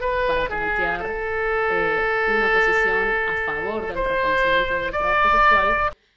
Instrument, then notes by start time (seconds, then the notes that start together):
oboe
0.00 B4
0.49 G#4
0.99 A4
3.95 C5
4.92 D5